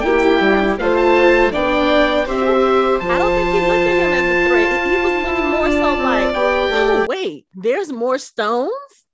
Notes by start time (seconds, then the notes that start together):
0.00 A#3 E4 G4 G5
0.39 G3
0.78 A3 F4 C5 F5
0.96 A5
1.51 B3 D4 D5 G5
2.25 C4 G4 C5 E5
2.99 F3 F4 A5
4.47 F4
5.26 E4
5.62 D4 D5
5.97 C4
6.33 B3 G4 G5
6.68 A3